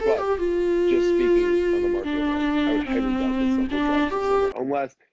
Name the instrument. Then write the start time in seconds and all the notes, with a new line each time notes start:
viola
0.00 A4
0.18 G4
0.38 F4
2.03 D4
2.85 C4
3.71 D4
4.09 G4